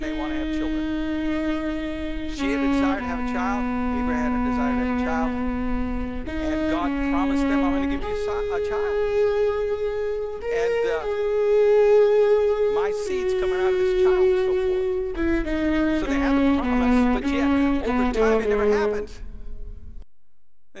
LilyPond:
\new Staff \with { instrumentName = "viola" } { \time 4/4 \tempo 4 = 101 dis'1 | cis'4 b2.~ | b2~ b8 dis'4 cis'8~ | cis'4. gis'2~ gis'8~ |
gis'4. ais'4 gis'4.~ | gis'2 fis'2~ | fis'4. e'8 dis'4 cis'4 | b4 cis'4 b8 a8 gis4 | }